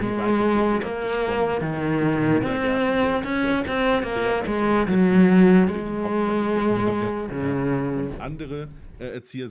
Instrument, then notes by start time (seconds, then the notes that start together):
cello
0.00 G#3
0.82 A#3
1.61 D#3
2.42 C4
3.23 C#4
3.67 C4
4.02 A#3
4.46 G#3
4.87 F#3
5.67 G#3
7.30 C#3